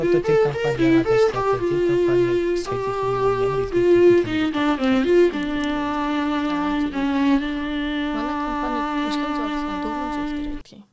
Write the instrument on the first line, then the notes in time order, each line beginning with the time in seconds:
viola
0.01 F4
0.24 A4
0.53 A#4
0.78 E4
1.05 A4
1.34 G4
1.58 F4
2.65 G4
3.71 F4
4.26 D#4
4.53 D4
4.78 C4
5.04 F4
5.32 D4
6.92 C#4
7.40 D4